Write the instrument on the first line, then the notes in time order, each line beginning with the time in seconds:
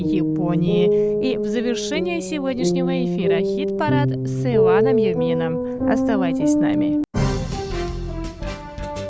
tuba
0.00 D#3
0.66 G#3
1.93 F#3
2.59 F3
3.22 G3
3.87 C3
4.51 A3
5.15 B3
5.79 C4
6.39 D4